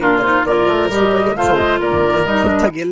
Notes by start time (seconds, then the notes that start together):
0.00 A#2 D4 F4 A#4
0.21 D#4 C5
0.44 A#3 F4 A#4 D5
0.67 A3
0.89 G3 G4 D#5
1.35 A3 F4 C5 F5
1.56 D#5
1.79 A#3 A#4 D5
2.25 G3 D#4 D#5
2.45 D4